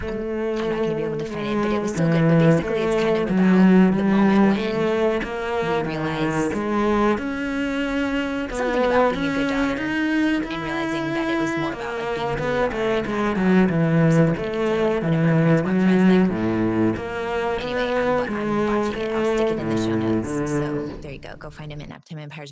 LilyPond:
\new Staff \with { instrumentName = "cello" } { \time 4/4 \tempo 4 = 92 a2 gis4 e4 | a4 fis4 g4 a4 | ais4 dis4 gis4 cis'4~ | cis'4 b4 cis'4 dis'4 |
e'2 ais4 b8 a8 | gis8 fis8 e4 a4 e4 | fis4 a,4 ais4 b4 | gis4 a4 a,4 d4 | }